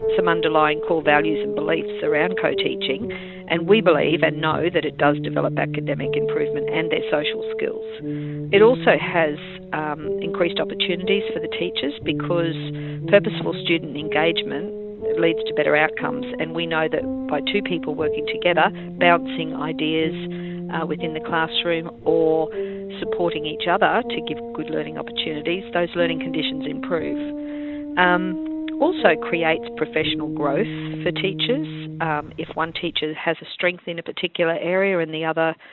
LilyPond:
\new Staff \with { instrumentName = "tuba" } { \time 4/4 \tempo 4 = 60 a4 gis4 a8 g8 fis8 e8 | d8 cis8 d4 a2 | d8 e8 fis4 g4 a4 | d4 e8 fis8 gis4 a4 |
b4 c'4 a8 f8 c'4 | f4 ais4 a8 g8 a4 | ais2 c'4 d'4 | dis'4 ais4 dis2 | }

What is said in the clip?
some underlying core values and beliefs around co teaching, and we believe and know that it does develop academic improvement and their social skills. It also has um, increased opportunities for the teachers because purposeful student engagement leads to better outcomes, and we know that by two people working together, bouncing ideas uh, within the classroom or supporting each other to give good learning opportunities, those learning conditions improve. Um, also creates professional growth for teachers. Um, if one teacher has a strength in a particular area and the other